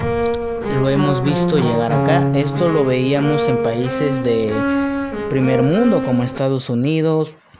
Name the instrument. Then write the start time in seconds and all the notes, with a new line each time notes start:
double bass
0.00 A#3
0.64 G#3
0.95 F#3
1.28 F3
1.62 D#3
1.91 C#3
2.55 G#3
3.20 A#3
3.84 C4
4.50 C#4
5.12 G#3
5.42 A#3
5.72 C4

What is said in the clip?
lo hemos visto llegar acá. Esto lo veíamos en países de primer mundo como Estados Unidos,